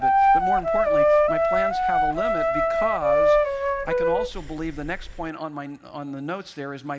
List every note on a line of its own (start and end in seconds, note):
0.00 0.39 G5
0.39 0.60 F#5
0.63 0.84 E5
0.84 1.27 D5
1.28 1.70 E5
1.70 2.13 F#5
2.14 2.99 E5
3.01 3.44 D5
3.44 3.87 C#5
3.87 4.30 B4